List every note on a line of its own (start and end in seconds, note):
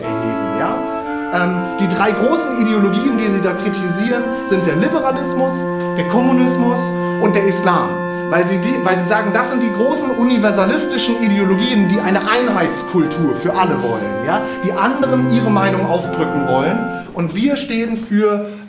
0.00 1.02 C#4
0.00 1.02 E4
0.00 2.04 A4
0.00 1.03 E5
1.02 1.49 D4
1.02 1.52 D4
1.02 3.05 F5
1.49 2.00 C4
1.49 2.03 E4
2.04 2.54 A#3
2.04 4.07 F4
2.04 4.07 D5
2.54 3.05 A3
3.05 3.55 A#3
3.05 5.08 G5
3.55 4.06 G3
4.07 5.08 C4
4.07 5.09 E4
4.07 11.91 C5
5.08 9.91 F3
5.08 15.02 F4
5.08 10.42 A5
9.93 11.45 F4
10.42 10.93 G5
10.93 12.97 A5
11.45 11.93 E4
11.91 12.44 D4
11.91 13.44 D5
12.46 12.97 C4
12.99 13.50 A#3
12.99 16.02 G5
13.47 14.00 G3
13.47 13.98 A#4
13.99 15.01 C4
13.99 15.52 C5
15.01 16.03 C3
15.01 16.02 E4
15.53 16.03 A#4
16.02 17.06 F3
16.02 17.04 C4
16.02 17.05 A4
16.02 17.03 F5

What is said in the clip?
erheben. Ja? Ähm, die drei großen Ideologien, die sie da kritisieren, sind der Liberalismus, der Kommunismus und der Islam weil sie, die, weil sie sagen, das sind die großen universalistischen Ideologien, die eine Einheitskultur für alle wollen, ja? die anderen ihre Meinung aufdrücken wollen. Und wir stehen für